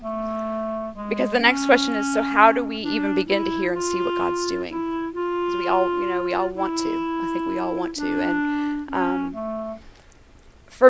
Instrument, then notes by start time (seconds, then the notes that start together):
clarinet
0.00 A3
0.93 G#3
1.39 C#4
2.80 D4
3.25 E4
3.72 F4
4.68 E4
5.13 F4
6.54 E4
7.95 D4
8.86 C#4
9.31 A3